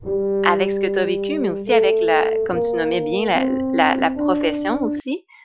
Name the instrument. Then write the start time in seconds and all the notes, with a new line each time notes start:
tuba
0.04 G3
1.66 A3
2.52 A#3
3.33 C4
4.16 D4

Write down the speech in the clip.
avec ce que tu as vécu, mais aussi avec la, comme tu nommais bien, la, la, la profession aussi